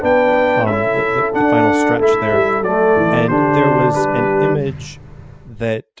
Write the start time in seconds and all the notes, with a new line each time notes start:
0.00 B3 D4 B4 G5
0.66 C#4 E4 A4 E5
1.32 D4 F#5
1.98 A3 E4 E5
2.31 G3
2.61 F#3 A3 D5
2.96 E3
3.27 D3 D4 G4 C5
3.60 F#4
3.94 G3 G4 B4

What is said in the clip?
right. um the, the, the final stretch there. And there was an image that